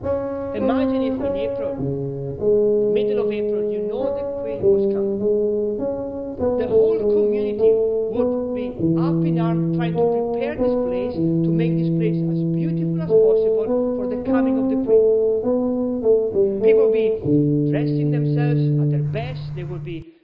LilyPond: \new Staff \with { instrumentName = "tuba" } { \time 4/4 \tempo 4 = 101 cis'4 c'4 cis'4 cis4 | gis2~ gis8. cis'4 g16~ | g8. gis4 cis'4 b8 a8 gis16~ | gis8. a4 b4 e4~ e16~ |
e8. ais4 b4 e4~ e16~ | e2 a4 b4 | c'4 a4 b4 a8 g8 | a4 d2. | }